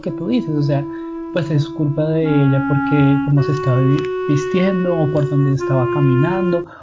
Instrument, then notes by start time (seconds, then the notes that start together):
clarinet
0.00 E4
2.21 C#4
3.34 F#4
5.57 F4